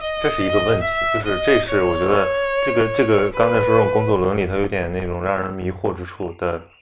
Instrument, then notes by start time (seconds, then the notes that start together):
violin
0.00 D#5
0.81 E5
1.25 D#5
1.67 C#5
3.33 B4